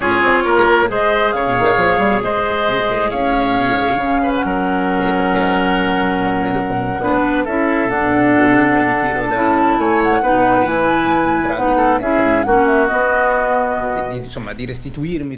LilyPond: <<
  \new Staff \with { instrumentName = "flute" } { \time 4/4 \tempo 4 = 135 cis''2 dis''4 f''4~ | f''4 dis''2 f''4~ | f''4.~ f''16 fis''2~ fis''16~ | fis''1~ |
fis''8. e''4 fis''2~ fis''16~ | fis''8. a''4~ a''16 gis''8 fis''4. | gis''2 fis''4 e''4 | fis''8 e''8 dis''2. | }
  \new Staff \with { instrumentName = "oboe" } { \time 4/4 gis'4 ais'4 c''4 cis''4~ | cis''4 c''2 cis''4~ | cis''4. b'8 ais'2~ | ais'2.~ ais'8. b'16~ |
b'8. a'2.~ a'16~ | a'2 cis''4 b'4~ | b'2~ b'8 a'8 gis'4 | fis'1 | }
  \new Staff \with { instrumentName = "clarinet" } { \time 4/4 f'2 gis'2~ | gis'1~ | gis'4 cis'2.~ | cis'2.~ cis'8. d'16~ |
d'8. e'4 d'2~ d'16~ | d'4 e'2 dis'4 | e'2 dis'4 e'4 | cis'4 b2. | }
  \new Staff \with { instrumentName = "bassoon" } { \time 4/4 cis'8 c'8 ais4 gis4 cis8 dis8 | f8 g8 gis2 cis'4~ | cis'4 cis4 fis2~ | fis2.~ fis8. b16~ |
b8. cis'4 d'2~ d'16~ | d'4 cis'4 a4 b4 | e2 b4 cis'4 | ais4 b2 b,4 | }
>>